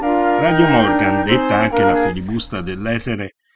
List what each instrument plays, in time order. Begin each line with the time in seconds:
0.00 bassoon D4, clarinet F4, oboe A#4, flute F5
0.44 clarinet D#4, bassoon D#4, flute G5
0.84 bassoon D4
1.27 bassoon C4, oboe C5, flute G#5
1.69 bassoon A#3, clarinet D4, oboe A#4, flute F5
1.93 oboe G#4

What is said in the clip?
Radio Morgan, detta anche la filibusta dell'etere,